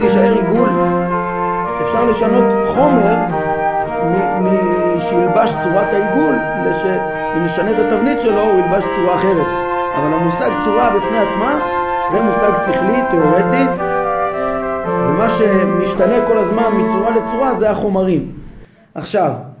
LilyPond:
<<
  \new Staff \with { instrumentName = "flute" } { \time 4/4 \tempo 4 = 109 ais'4 c''2 d''4 | dis''4 f''4 g''4 f''4 | dis''4 f''4 g''2~ | g''2 f''4 g''4 |
ais''4 a''2 ais''4~ | ais''4 a''4 g''2 | f''4 g''8 f''8 e''4 d''4~ | d''4 e''4 cis''2 | }
  \new Staff \with { instrumentName = "flute" } { \time 4/4 d'8 e'8 f'4 a'4 ais'4~ | ais'4 gis'4 g'4 ais'4~ | ais'1~ | ais'1 |
c''2. d''4 | c''2 d''4 c''4~ | c''4 d''4. c''4.~ | c''4 b'4 a'2 | }
  \new Staff \with { instrumentName = "trombone" } { \time 4/4 ais4 c'4 f'2 | ais4 c'8 d'8 dis'4. d'8 | dis'4. d'8 dis'2~ | dis'2 ais4 dis'4 |
g'4 f'2. | g'4 f'2 e'4 | a'4 g'2 a'4 | g'4 e'2. | }
  \new Staff \with { instrumentName = "double bass" } { \time 4/4 g4 f2 ais8 gis8 | g4 f4 dis4 ais8 gis8 | g8 gis8 ais4 dis2~ | dis4 dis'4 d'4 dis'4 |
e'4 f'4 dis'4 d'4 | e'4 f'4 ais4 c'4 | f4 b4 c'4 f4 | g4 gis4 a2 | }
>>